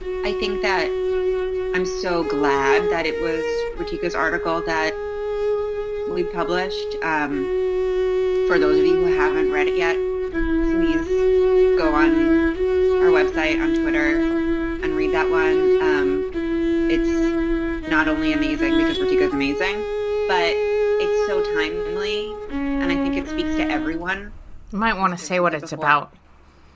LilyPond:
\new Staff \with { instrumentName = "viola" } { \time 4/4 \tempo 4 = 80 fis'2. gis'4 | ais'4 gis'2.~ | gis'4.~ gis'16 fis'2~ fis'16~ | fis'4.~ fis'16 e'4 fis'4 e'16~ |
e'8. fis'4 e'2 fis'16~ | fis'4.~ fis'16 e'2 dis'16~ | dis'8. e'8 fis'8 gis'2~ gis'16~ | gis'2 cis'4 dis'4 | }